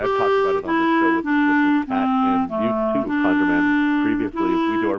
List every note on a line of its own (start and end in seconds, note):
0.01 0.63 G4
0.64 1.22 E4
1.22 1.84 D4
1.86 2.48 C4
2.48 3.05 A3
3.05 4.29 D4
4.33 4.94 E4